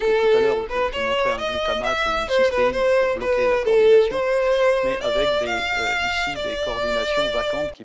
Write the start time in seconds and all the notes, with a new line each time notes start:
0.00 A4
0.69 B4
0.92 C#5
1.38 D#5
1.83 E5
2.28 C5
2.50 B4
2.72 C5
3.20 B4
3.64 A4
4.10 C5
5.00 D5
5.45 F5
6.35 D5